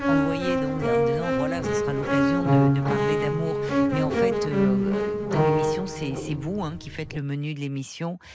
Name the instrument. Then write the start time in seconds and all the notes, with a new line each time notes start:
double bass
0.00 C#4
0.39 C4
0.81 A#3
1.21 C4
1.63 G#3
2.06 C#4
2.45 C#3
2.88 G#3
3.69 C#4
3.90 C4
4.13 A#3
4.31 G#3
4.51 G3
4.91 G#3
5.34 D#3